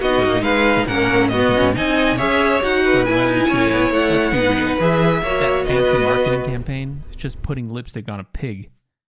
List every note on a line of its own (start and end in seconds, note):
0.00 0.23 B3
0.00 0.88 D#4
0.00 0.42 F#4
0.00 0.42 D#5
0.24 0.40 A#3
0.40 0.84 G#3
0.40 0.86 B4
0.40 0.86 F5
0.87 1.32 A#3
0.87 1.32 C#4
0.87 1.30 A#4
0.87 1.28 F#5
1.28 1.75 B3
1.28 1.55 B3
1.28 1.75 F#4
1.28 1.71 D#5
1.55 1.73 C#4
1.73 2.18 C4
1.73 2.17 D#4
1.73 2.17 D#5
1.73 2.18 G#5
2.17 2.61 C#4
2.17 2.62 G#4
2.17 2.82 C#5
2.17 2.61 E5
2.62 3.06 D#4
2.62 3.05 F#4
2.62 3.05 F#5
2.84 3.48 B4
3.05 4.35 E4
3.05 3.26 E4
3.05 3.92 G#5
3.26 3.48 D#4
3.48 3.71 C#4
3.48 4.34 C#5
3.71 3.90 B3
3.90 4.32 A3
3.90 4.80 F#5
4.32 4.75 B3
4.32 4.79 D#4
4.32 5.20 B4
4.79 5.22 E3
4.79 5.23 G#4
4.79 5.64 E5
5.22 5.65 A#3
5.22 6.57 F#4
5.22 5.66 C#5
5.64 6.55 B3
5.64 6.55 B4
5.64 6.51 D#5